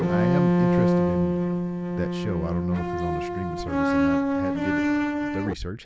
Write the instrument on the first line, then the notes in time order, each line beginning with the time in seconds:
double bass
0.00 F3
2.76 F4
3.67 C#4
4.55 D4